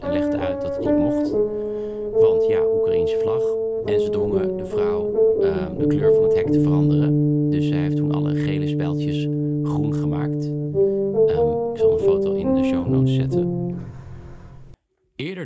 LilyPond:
\new Staff \with { instrumentName = "tuba" } { \time 4/4 \tempo 4 = 140 d'4 cis'4 d'4 gis4~ | gis4 a2.~ | a4 gis4 fis4 gis4 | a8 g8 fis8 d8 a4 d4~ |
d1~ | d1~ | d4 g4 a8 ais4 a8 | g4 c'4 c4 f4 | }